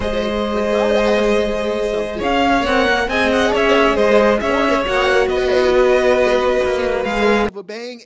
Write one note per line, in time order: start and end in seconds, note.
0.00 2.20 G#3
0.00 2.64 G#4
0.00 2.18 C5
0.00 2.21 D#5
2.18 2.66 C#4
2.18 3.06 C#5
2.18 2.65 F5
2.65 2.88 C4
2.65 3.09 A#4
2.65 3.09 F#5
2.88 3.07 A#3
3.07 3.52 C4
3.07 4.85 G#4
3.07 3.52 D#5
3.07 3.31 G#5
3.31 3.53 F#5
3.52 3.96 C#4
3.52 3.95 C#5
3.52 3.96 E5
3.95 4.40 G#3
3.95 4.39 C5
3.95 4.39 D#5
4.39 4.85 C#4
4.39 5.27 C#5
4.39 4.84 E5
4.85 5.27 A#3
4.85 7.06 F#4
4.85 5.28 F#5
5.27 6.59 B3
5.27 7.48 B4
5.27 7.03 D#5
6.64 7.05 A#3
7.03 7.49 G#3
7.03 7.49 G#4
7.03 7.47 F5